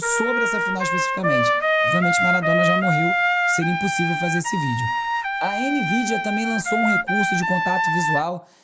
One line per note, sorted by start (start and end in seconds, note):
0.01 0.79 A#4
0.79 1.20 C5
1.22 1.61 D5
1.61 2.01 D#5
2.01 2.41 F5
2.42 2.81 D#5
2.81 3.61 F5
3.61 4.41 G5
4.44 5.23 A#5
5.23 6.64 G5
6.64 7.05 F5
7.07 7.42 G5
7.42 8.22 A5